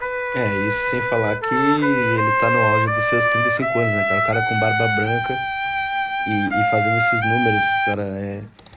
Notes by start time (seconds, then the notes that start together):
0.00 B4
1.42 A4
1.81 B4
2.17 C5
2.86 D5
3.61 E5
4.32 F#5
5.05 G5
6.50 F5
7.21 G5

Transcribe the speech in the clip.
É, isso sem falar que ele tá no auge dos seus 35 anos, né, cara? O cara com barba branca e, e fazendo esses números, cara, é...